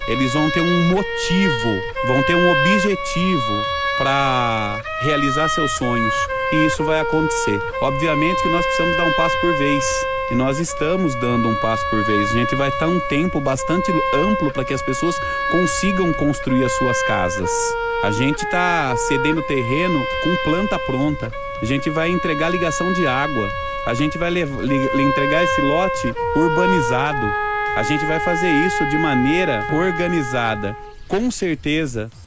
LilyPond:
\new Staff \with { instrumentName = "oboe" } { \time 4/4 \tempo 4 = 62 cis''4 ais'4 c''4 cis''4~ | cis''4 dis''4 cis''8 c''8 ais'4 | c''2. cis''4~ | cis''2 c''4 cis''4~ |
cis''4 c''4 ais'4 gis'8 ais'8 | c''2 cis''2~ | cis''4. c''4. ais'4 | gis'1 | }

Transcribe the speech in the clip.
Eles vão ter um motivo, vão ter um objetivo para realizar seus sonhos. E isso vai acontecer. Obviamente que nós precisamos dar um passo por vez. E nós estamos dando um passo por vez. A gente vai estar um tempo bastante amplo para que as pessoas consigam construir as suas casas. A gente está cedendo terreno com planta pronta. A gente vai entregar ligação de água. A gente vai entregar esse lote urbanizado. A gente vai fazer isso de maneira organizada. Com certeza,